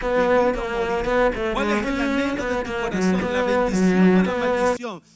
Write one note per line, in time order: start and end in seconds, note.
0.01 0.54 B3
0.54 1.05 A#3
1.05 1.31 B3
1.35 1.57 A3
1.57 1.83 G#3
1.83 2.36 C#4
2.38 2.65 B3
2.65 2.92 A#3
2.93 3.19 F#3
3.21 3.72 B3
3.72 4.25 F#3
4.25 4.77 B3